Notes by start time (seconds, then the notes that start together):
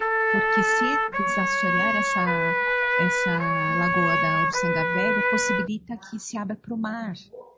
0.00 A4
1.12 C#5
2.26 B4
3.39 C#5
4.53 B4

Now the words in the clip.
porque se desassorear essa, essa lagoa da Uruçanga Velha, possibilita que se abra para o mar.